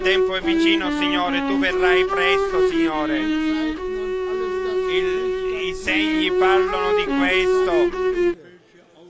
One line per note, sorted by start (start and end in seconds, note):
0.00 0.37 F#4
0.44 0.81 E4
0.81 1.23 D4
1.24 1.66 C#4
1.68 2.08 F#4
2.08 2.49 G4
2.49 2.70 F#4
2.71 2.91 E4
2.92 3.75 D#4
3.77 5.85 F#4
5.87 6.25 D#4
6.25 6.67 F#4
6.67 7.07 G#4
7.07 7.28 C#4
7.30 7.69 F#4
7.69 7.90 F4
7.93 8.13 F#4
8.13 8.34 F4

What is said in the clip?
tempo è vicino, Signore. Tu verrai presto, Signore. Il- I segni parlano di questo.